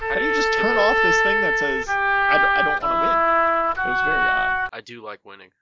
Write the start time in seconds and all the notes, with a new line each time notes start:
0.00 A4
1.86 G4
2.81 E4
3.75 F#4